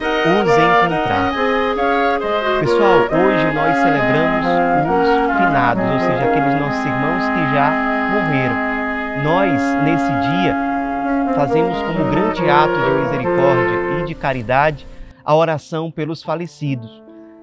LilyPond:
<<
  \new Staff \with { instrumentName = "flute" } { \time 4/4 \tempo 4 = 136 fis''4 f''4 fis''4 gis''4 | f''4 dis''4 cis''4 dis''4 | f''4 dis''4 f''4 fis''4 | f''4 dis''4 f''4 dis''4~ |
dis''1~ | dis''4 f''2.~ | f''2. dis''4 | cis''2 c''2 | }
  \new Staff \with { instrumentName = "oboe" } { \time 4/4 dis''4 d''4 dis''2 | cis''4 c''4 ais'4 gis'4~ | gis'2. ais'4 | f'8 fis'8 gis'2.~ |
gis'1~ | gis'1~ | gis'2 ais'4. a'8 | ais'2 a'2 | }
  \new Staff \with { instrumentName = "clarinet" } { \time 4/4 ais'2. gis'4~ | gis'4. fis'8 f'4 dis'4 | cis'4 c'2 cis'4~ | cis'4 c'4 cis'4 c'4~ |
c'1~ | c'4 cis'2.~ | cis'2. dis'4 | f'4 g'8 ais8 f'2 | }
  \new Staff \with { instrumentName = "bassoon" } { \time 4/4 dis'4 ais4 dis'8 cis'8 c'4 | cis'4 gis4 ais4 c'4 | cis'4 gis4 f4 ais4 | gis4 fis8 f8 dis8 cis8 gis4~ |
gis1~ | gis4 cis2.~ | cis4 cis'8 c'8 ais8 gis8 fis4 | f4 e4 f2 | }
>>